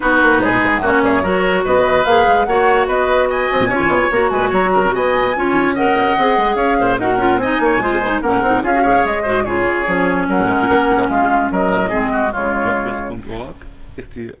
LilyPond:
<<
  \new Staff \with { instrumentName = "flute" } { \time 4/4 \tempo 4 = 146 b'2 cis''2 | dis''4 f''4 fis''4 dis''4 | gis''2 ais''8 gis''8 ais''4 | gis''2 fis''2 |
f''4 fis''4 gis''2 | fis''4 f''4 dis''4 cis''4~ | cis''4 fis''2 f''4 | dis''2 cis''2 | }
  \new Staff \with { instrumentName = "oboe" } { \time 4/4 fis'4 gis'4 fis'8 gis'8 ais'4 | b'2 cis''4 b'4 | dis''4 cis''4. b'8 cis''8 ais'8 | dis''4 cis''4 dis''2 |
cis''8 c''8 ais'4 dis''8 cis''8 c''4 | ais'4 gis'8 cis''4 c''8 gis'4~ | gis'4 ais'2 f'4 | ais'4 gis'8 fis'8 f'2 | }
  \new Staff \with { instrumentName = "clarinet" } { \time 4/4 dis'2 cis'4 fis'4~ | fis'4 gis'4 fis'2~ | fis'4 f'4 fis'2~ | fis'4 f'4 ais'4 gis'4~ |
gis'4 fis'8 f'8 dis'4 f'8 dis'8 | cis'8 dis'8 f'16 fis'16 gis'4 fis'8 f'4 | cis'1~ | cis'4 c'4 gis2 | }
  \new Staff \with { instrumentName = "bassoon" } { \time 4/4 b8 ais8 gis4 ais4 fis4 | b4 ais8 gis8 ais4 b4~ | b8 c'8 cis'8 b8 ais8 gis8 fis4 | b4 cis'2 c'8 gis8 |
cis'4 dis'8 cis'8 c'8 ais8 gis4 | ais8 c'8 cis'4 gis4 cis4 | f4 fis8 gis8 ais4 gis4 | fis4 gis4 cis2 | }
>>